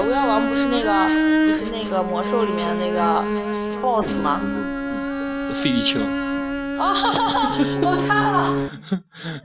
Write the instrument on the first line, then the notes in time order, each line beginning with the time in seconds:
cello
0.00 C#4
0.81 D#4
1.58 G#3
4.05 C#4
7.49 C#3